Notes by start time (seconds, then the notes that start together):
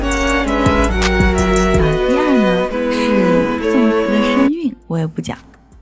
0.00 A#3 C#4 C#5 F#5
0.45 G#3 B4 E5
0.88 F#3 F#4 A#4 F#5
1.34 E5
1.81 B3 B4 D#5
2.69 G#3 B3 E4 B4
3.59 A3 C#5
4.05 G#3 B3